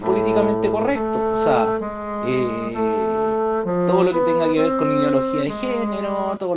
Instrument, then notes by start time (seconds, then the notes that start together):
bassoon
0.00 A2
0.94 A3
1.79 G#3
2.74 A3
3.64 F3
4.11 B3
4.55 C4
5.48 G#3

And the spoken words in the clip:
políticamente correcto. O sea, eh, todo lo que tenga que ver con ideología de género, todo